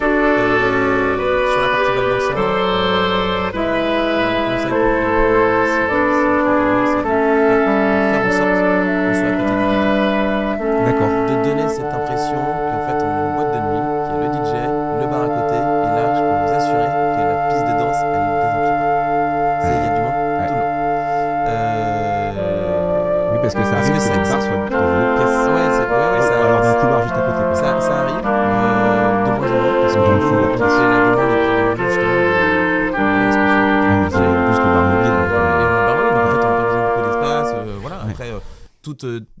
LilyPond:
<<
  \new Staff \with { instrumentName = "flute" } { \time 4/4 \tempo 4 = 51 d''2. e''4 | c''4 d''4 e''4 d''8 e''8~ | e''2 fis''2~ | fis''4 f''2.~ |
f''2. d''4 | ais'4 c''4 d''4 c''4 | ais'4 c''4 d''4 c''4 | ais'4 c''4 d''2 | }
  \new Staff \with { instrumentName = "oboe" } { \time 4/4 a'4 b'4 c''4 b'4 | a'4. gis'8 a'2 | b'4 a'2.~ | a'1~ |
a'1 | g'4 f'2~ f'8 dis'8 | d'4 c'4 f'8 g'8 a'4 | g'4 f'2. | }
  \new Staff \with { instrumentName = "clarinet" } { \time 4/4 fis'4. g'8 a'4 e'4~ | e'4 d'4 cis'4 d'4~ | d'4 cis'4 d'2~ | d'1~ |
d'1~ | d'4 c'4 ais4 a4 | ais4 f'8 dis'8 d'8 e'8 f'8 dis'8 | d'4 c'4 ais2 | }
  \new Staff \with { instrumentName = "bassoon" } { \time 4/4 d'8 cis'8 b4 fis4 gis4 | a4 b4 a8 g8 fis4 | g4 a4 d2~ | d1~ |
d2. f4 | g4 a4 ais4 f4 | g4 a4 ais4 f4 | g4 a4 ais2 | }
>>